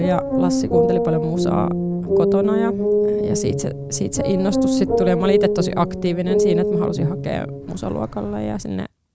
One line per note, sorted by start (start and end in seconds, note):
0.00 0.30 C#4
0.30 0.65 C4
0.70 1.35 A#3
1.35 2.05 F3
2.08 2.77 G3
2.77 3.46 G#3
3.46 4.15 C#3
4.16 4.51 C#4
4.51 4.86 C4
4.88 5.22 A#3
5.22 5.56 G#3
5.56 6.25 F#3
6.26 6.95 G#3
6.95 7.65 C#3